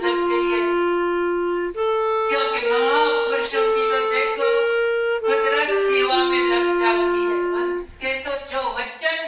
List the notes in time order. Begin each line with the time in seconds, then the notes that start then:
0.00 F4
1.74 A4
2.61 A#4
3.52 A4
4.38 A#4
5.21 A4
5.67 G4
6.11 F4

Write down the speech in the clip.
लग गई है। क्योंकि महापुरुषों की तो देखो कुदरत सेवा में लग जाती है। उनके तो जो वचन